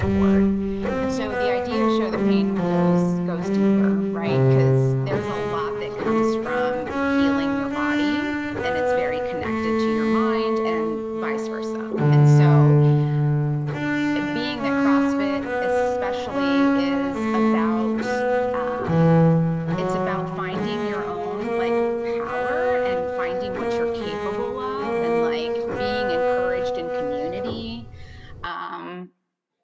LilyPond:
\new Staff \with { instrumentName = "double bass" } { \time 4/4 \tempo 4 = 70 g4 c'8 b8 a8 g8 f4 | g4 c4 gis4 a8 b8 | cis'4 d'4 b4 a4~ | a2 d2 |
d'4 cis'4 b4 cis'4 | a4 b4 e4 fis4 | gis4 ais4 b4. ais8 | gis4 ais4 b2 | }